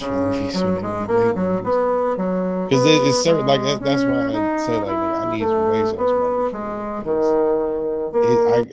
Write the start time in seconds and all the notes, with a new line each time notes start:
0.00 C#3
0.53 F#3
0.82 G#3
1.07 A#3
1.34 F#3
1.63 B3
2.16 F#3
2.70 B3
3.25 G#3
3.79 C#4
4.32 D#4
4.86 E4
5.39 A3
5.97 B3
6.51 G#3
7.03 D#3
8.12 A#3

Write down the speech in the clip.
for movies when they want to make movies. Cause it, it's certain like that's why I say like nigga, I need some Bezos money for real. Cause it I,